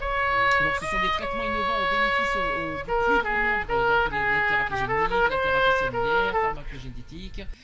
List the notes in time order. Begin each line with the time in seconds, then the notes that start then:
0.00 C#5
0.81 D#5
1.21 C#5
2.88 A#4
3.23 G#4
3.68 A#4
4.11 G#4
4.70 G4
4.88 A4
5.10 A#4
5.29 C5
5.93 A#4
6.33 A4